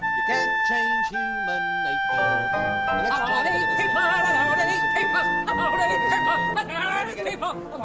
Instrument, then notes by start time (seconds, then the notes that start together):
clarinet
0.00 A5
1.13 G5
3.26 A5
5.46 A#5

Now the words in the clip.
You can't change human nature. Now, let's I try won't eat people. won't eat people. Won't eat people. Won't eat people.